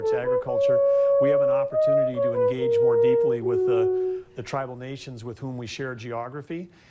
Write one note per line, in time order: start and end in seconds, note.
0.00 0.21 A4
0.23 0.44 B4
0.45 1.71 C#5
1.71 2.13 D#5
2.13 2.33 C#5
2.33 2.54 B4
2.58 3.41 A#4
3.41 4.25 F#4